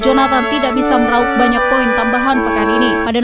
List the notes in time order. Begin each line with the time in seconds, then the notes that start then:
0.00 A3 A4 C#5 E5
0.74 D4 D5 F#5
1.16 C#4
1.52 B3 B4 G5
2.30 A3 E4 C#5